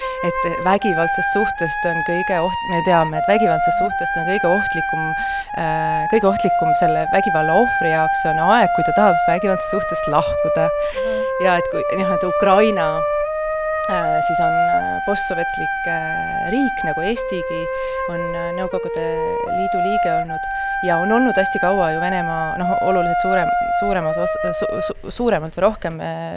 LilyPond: \new Staff \with { instrumentName = "flute" } { \time 4/4 \tempo 4 = 77 c''4 g''4 gis''4 ais''4 | f''4 g''2 gis''4 | f''4 g''2 f''4 | dis''4 d''4 c''4 d''4~ |
d''4 dis''4 f''4 g''4~ | g''2 c''2 | ais'4 f''4 g''2~ | g''4 f''4.~ f''16 dis''4~ dis''16 | }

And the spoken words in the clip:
et vägivaldsest suhtest on kõige oht-, me teame, et vägivaldsest suhtest on kõige ohtlikum äh,, kõige ohtlikum selle vägivalla ohvri jaoks on aeg, kui ta tahab vägivaldsest suhtest lahkuda. Mm.. ja et kui, noh, et Ukraina siis on äh, postsovetlik äh, riik, nagu Eestigi, on Nõukogude Liidu liige olnud ja on olnud hästi kaua ju Venemaa, noh, oluliselt suurem, suuremas os-, su-, su-, suuremalt või rohkem